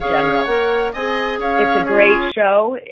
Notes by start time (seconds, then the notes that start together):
0.00 C#4 G#4 C#5 F5
0.44 A#3 A#4 F#5
0.92 C4 G#4 D#5 G#5
1.39 C#4 C#5 F5
1.84 F4 G#4 C#5